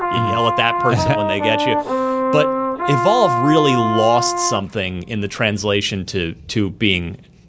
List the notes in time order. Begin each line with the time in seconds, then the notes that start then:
0.00 F4
0.96 D#4
1.38 D4
1.87 C4
2.78 F4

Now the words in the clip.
you mm-hmm. yell at that person when they get you. But Evolve really lost something in the translation to to being